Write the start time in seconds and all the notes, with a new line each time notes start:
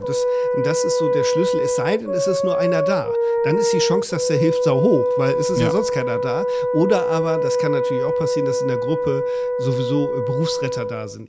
0.00 B4
2.04 C#5
3.04 A#4
4.09 B4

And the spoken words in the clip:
Das, und das ist so der Schlüssel. Es sei denn, es ist nur einer da. Dann ist die Chance, dass der hilft, sau hoch, weil es ist ja. ja sonst keiner da. Oder aber, das kann natürlich auch passieren, dass in der Gruppe sowieso äh, Berufsretter da sind.